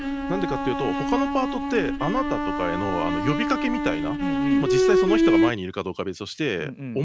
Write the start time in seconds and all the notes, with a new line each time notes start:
0.00 C#4
1.99 D4
4.19 C#4
4.63 F#4
5.07 E4